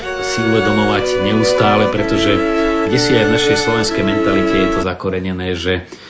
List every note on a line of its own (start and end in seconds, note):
0.00 0.97 A#3
0.00 1.95 F#4
0.00 1.00 C#5
0.00 0.97 F#5
0.97 1.94 B3
0.97 1.96 B4
0.97 1.94 D5
1.95 2.89 C#4
1.95 2.92 E4
1.95 4.83 A4
1.95 2.89 E5
2.89 3.86 D4
2.89 3.87 D4
2.89 3.86 F#5
3.87 4.83 C#4
3.87 4.83 E4
3.87 4.83 E5